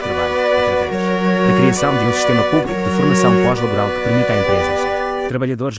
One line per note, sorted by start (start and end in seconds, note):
0.00 0.89 B3
0.00 4.43 F#4
0.00 0.87 B4
0.00 0.89 D5
0.87 1.76 F#3
0.87 1.76 A#4
0.87 1.75 C#5
1.75 2.65 B3
1.75 2.64 B4
1.75 2.63 D5
2.66 3.52 F#3
2.66 3.56 A#4
2.66 3.54 C#5
3.52 5.29 B3
3.52 5.30 B4
3.52 5.30 D5
4.43 5.30 G4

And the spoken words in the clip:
trabalho, através da criação de um sistema público de formação pós-laboral que permita a empresas e trabalhadores